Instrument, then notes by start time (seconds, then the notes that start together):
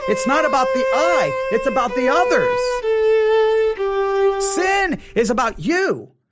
violin
0.00 C5
1.88 B4
2.82 A4
3.77 G4